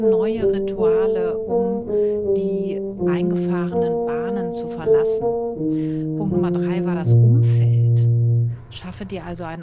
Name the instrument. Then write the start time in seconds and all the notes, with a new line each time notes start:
tuba
0.00 A3
0.40 G3
0.77 A3
1.48 A#3
1.87 G#3
2.24 G3
2.99 F3
3.71 A#3
4.84 A3
5.20 A#3
5.56 D#3
6.30 F3
7.04 A#2